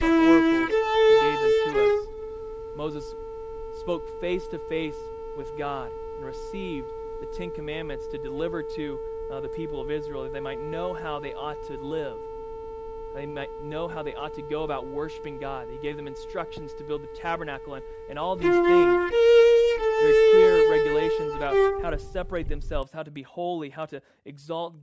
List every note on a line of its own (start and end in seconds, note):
0.01 0.69 E4
0.70 1.72 A4
1.72 2.05 G#4
2.05 18.41 A4
18.42 19.10 F4
19.10 19.77 A#4
19.77 21.48 A4
21.48 21.82 G4